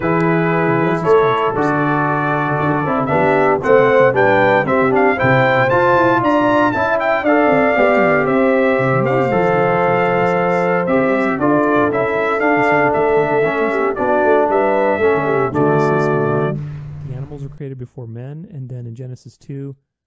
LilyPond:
<<
  \new Staff \with { instrumentName = "trumpet" } { \time 4/4 \tempo 4 = 116 b'2 cis''4 d''4~ | d''2 e''4 fis''4 | g''4 e''8 f''8 g''4 a''4 | ais''4 a''8 g''8 f''2 |
e''4. f''2~ f''8~ | f''4 e''4 d''4 e''4 | f''4 e''2 d''4 | e''2 d''2 | }
  \new Staff \with { instrumentName = "horn" } { \time 4/4 gis'2 a'2~ | a'2 g'4 c''4 | b'4 g'4 c''2 | d''4 e''4 d''2 |
c''1~ | c''2 a'2~ | a'2~ a'8 g'8 fis'4 | b'4 a'8 g'8 fis'2 | }
  \new Staff \with { instrumentName = "trombone" } { \time 4/4 e'2. fis'4~ | fis'4. e'8 d'4 c'4 | d'4 c'8 d'8 e'4 f'4~ | f'4 e'4 a'4 g'4~ |
g'2 a'2~ | a'4 g'4 f'4 e'4 | d'2 cis'4 d'4~ | d'4 cis'4 a2 | }
  \new Staff \with { instrumentName = "tuba" } { \time 4/4 e2 a4 d4~ | d4 d'8 c'8 b4 a4 | g4 c'4 c4 f'8 e'8 | d'4 cis'4 d'8 c'8 b4 |
c'4 c4 f2~ | f4 c'4 d'4 cis'4 | d'4 a2 b8 a8 | g4 a4 d2 | }
>>